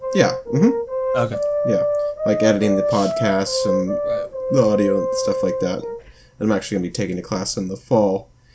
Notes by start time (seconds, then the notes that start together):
0.00 C5
0.45 A#4
0.87 C5
1.31 D5
2.16 D#5
2.59 D5
3.01 E5
3.45 C5
3.86 D5
4.31 C5
5.80 A#4